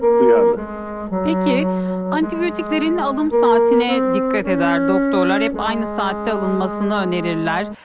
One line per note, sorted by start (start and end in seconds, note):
0.00 0.55 A#3
0.55 1.10 G#3
1.10 2.20 F#3
2.20 3.30 G#3
3.30 3.85 A#3
3.86 4.42 C4
4.42 5.53 C#4
5.53 7.75 G#3